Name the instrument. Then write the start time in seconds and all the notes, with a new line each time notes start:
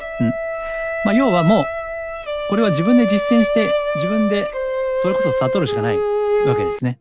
violin
0.00 E5
2.26 D5
4.53 C5
5.65 G#4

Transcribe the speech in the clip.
うん。まあ要はもう、これは自分で実践して、自分でそれこそ悟るしかないわけですね。